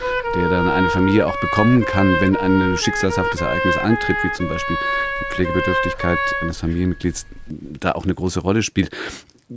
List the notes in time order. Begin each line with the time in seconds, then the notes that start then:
0.00 B4
0.23 A#4
1.26 C#5
1.80 C5
2.31 A#4
2.81 G#4
3.08 A#4
3.36 C5
3.88 G#4
4.38 C#5
5.43 C5
5.98 C#5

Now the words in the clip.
der dann eine Familie auch bekommen kann, wenn ein schicksalshaftes Ereignis eintritt, wie zum Beispiel die Pflegebedürftigkeit eines Familienmitglieds, da auch eine große Rolle spielt